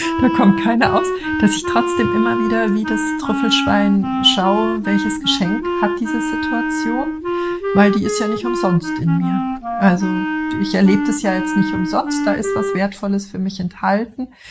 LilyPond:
\new Staff \with { instrumentName = "clarinet" } { \time 4/4 \tempo 4 = 150 e'2 fis'4 dis'4 | f'2. dis'4 | cis'2 c'4 f'4 | dis'4 cis'8 dis'8 f'4 dis'4~ |
dis'2 f'4 g'4 | gis'4 f'4 dis'8 cis'8 c'4 | ais4 dis'2 d'4 | dis'2 d'4 g'4 | }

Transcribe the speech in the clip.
da kommt keiner aus, dass ich trotzdem immer wieder wie das Trüffelschwein schaue, welches Geschenk hat diese Situation, weil die ist ja nicht umsonst in mir. Also ich erlebe das ja jetzt nicht umsonst, da ist was Wertvolles für mich enthalten